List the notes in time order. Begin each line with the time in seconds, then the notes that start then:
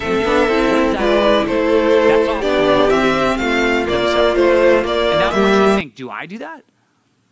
0.00 A3 C4 A4 E5
0.24 B3 D4
0.48 C4 E4
0.97 G#3 F4 B4 D5
1.22 E4
1.45 A3 A4 C5
2.38 B3 D4 G4 D5
2.89 C4 E5
3.37 A3 F4 F5
3.85 A#3 D5
4.34 F3 A3 C5
4.82 A#3 D5
5.30 G3 G4 E5